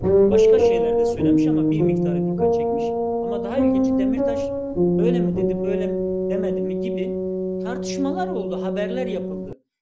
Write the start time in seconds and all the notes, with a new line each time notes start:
0.02 G3
0.30 A3
0.58 A#3
1.18 D#3
1.79 F3
2.38 A#3
3.56 C4
4.16 C#4
4.75 F3
5.35 F#3